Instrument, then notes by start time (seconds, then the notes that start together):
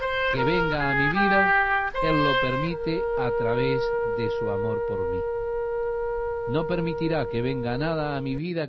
oboe
0.00 C5
0.37 A#4
0.78 G#4
1.14 G4
1.94 C5
2.70 A#4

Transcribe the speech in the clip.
que venga a mi vida, Él lo permite a través de su amor por mí. No permitirá que venga nada a mi vida